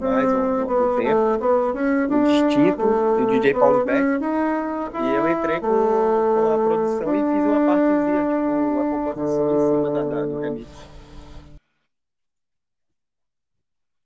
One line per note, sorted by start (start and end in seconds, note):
0.00 0.67 C4
0.67 1.02 B3
1.03 1.38 A3
1.40 1.73 B3
1.73 2.08 C#4
2.08 2.77 D4
2.77 3.47 A3
3.52 3.84 B3
3.84 4.19 C#4
4.19 4.90 D#4
4.93 5.61 E4
5.61 7.02 A3
7.04 9.15 D4
9.15 10.56 D3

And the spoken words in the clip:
mais um, um tempo. O Distinto e o DJ Paulo Beck. E eu entrei com, com a produção e fiz uma partezinha, tipo, uma composição em cima da, da- do remix.